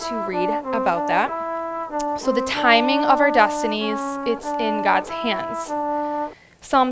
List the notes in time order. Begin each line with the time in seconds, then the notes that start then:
0.00 E4
0.31 D4
0.63 C4
0.93 D4
1.27 E4
1.89 D4
2.22 C4
2.53 D4
3.78 C#4
4.42 D4
5.08 E4
5.67 D4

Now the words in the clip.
to read about that. So, the timing of our destinies, it's in God's hands. Psalm